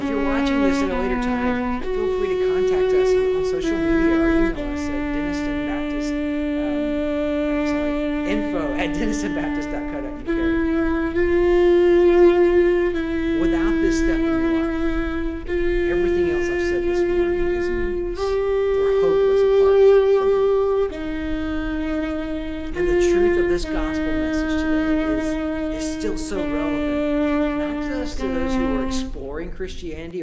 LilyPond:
\new Staff \with { instrumentName = "viola" } { \time 4/4 \tempo 4 = 66 cis'4 b4 fis'2 | e'4 d'2.~ | d'2.~ d'16 e'8.~ | e'16 f'2 e'4.~ e'16~ |
e'4 f'2. | g'2. dis'4~ | dis'4 f'4 dis'2~ | dis'4 d'2 c'4 | }